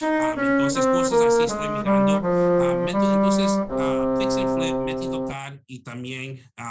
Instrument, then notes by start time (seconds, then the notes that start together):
bassoon
0.01 D#4
0.35 C#4
0.74 C4
1.10 A#3
1.47 G#3
1.84 G3
2.21 F3
2.91 G3
3.68 C3